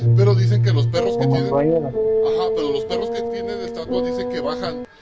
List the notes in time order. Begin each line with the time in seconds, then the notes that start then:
0.00 A#2
0.95 A#3
1.93 A3
2.89 A#3
3.88 B3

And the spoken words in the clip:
pero dicen que los perros que Como tienen, ajá, pero los perros que tienen de estatua dicen que bajan,